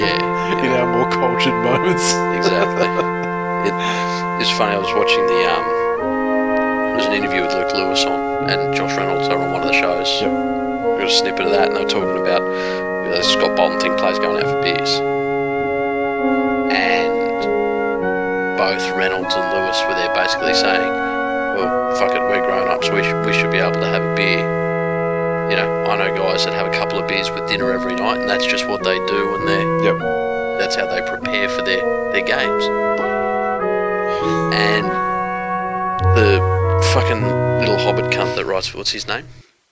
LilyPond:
<<
  \new Staff \with { instrumentName = "trumpet" } { \time 4/4 \tempo 4 = 50 c''1 | cis''4 dis''4 f''2~ | f''2 dis''2 | f''2. fis''4 |
gis''4 fis''4 dis''4 e''4~ | e''2. dis''4 | cis''4 fis''4 dis''4 e''4 | dis''8 cis''2~ cis''8 b'4 | }
  \new Staff \with { instrumentName = "horn" } { \time 4/4 a'1 | ais'4 gis'2.~ | gis'4 ais'2 gis'4~ | gis'2 ais'2 |
cis''2 b'2~ | b'1 | ais'8 b'8 cis''4 b'2~ | b'2 ais'4 fis'4 | }
  \new Staff \with { instrumentName = "trombone" } { \time 4/4 f'1~ | f'4 dis'4 cis'2~ | cis'2. c'4 | cis'1 |
e'4 cis'4 fis'4 gis'4~ | gis'2. fis'4~ | fis'2. e'8 fis'8 | gis'4 fis'4. e'8 dis'4 | }
  \new Staff \with { instrumentName = "tuba" } { \time 4/4 f1 | ais4 c'4 cis'4 cis4 | cis'8 c'8 ais8 gis8 fis4 gis4 | cis4 cis'8 c'8 ais8 gis8 fis4 |
cis'4 ais4 b4 e4~ | e2. b4 | fis8 e8 ais4 b8 ais8 gis4 | fis8 e8 fis4 fis,4 b,4 | }
>>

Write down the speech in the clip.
Yeah, in know. our more cultured moments. exactly. it it's funny. I was watching the um, there was an interview with Luke Lewis on, and Josh Reynolds are on one of the shows. Yep. We got a snippet of that, and they were talking about the Scott Bolton thing, players going out for beers, and both Reynolds and Lewis were there basically saying, "Well, fuck it, we're grown ups. We sh- we should be able to have a beer." You know, I know guys that have a couple of beers with dinner every night, and that's just what they do when they're Yep. that's how they prepare for their, their games. And the fucking little hobbit cunt that writes what's his name?